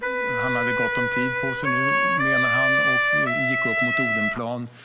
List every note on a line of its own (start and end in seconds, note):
0.01 1.64 B4
1.64 2.18 C#5
2.18 3.25 D5
3.25 4.34 E5